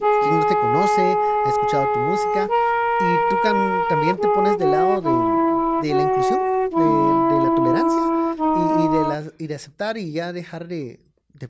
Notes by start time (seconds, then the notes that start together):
0.00 G#4
2.48 A#4
4.17 G#4
4.56 F#4
5.00 E4
5.86 F#4
6.69 E4
8.34 D#4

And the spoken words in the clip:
quien no te conoce, ha escuchado tu música y tú también te pones del lado de, de la inclusión, de, de la tolerancia y, y de la, y de aceptar y ya dejar de,